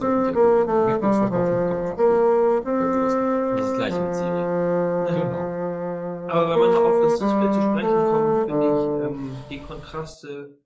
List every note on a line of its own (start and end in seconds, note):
0.00 0.33 C4
0.33 0.66 A#3
0.66 0.98 A3
1.00 1.30 G3
1.30 1.95 F3
1.96 2.61 A#3
2.64 3.88 C4
3.88 6.49 F3
6.53 7.18 A#3
7.19 7.80 G3
7.80 8.45 A3
8.47 9.12 D3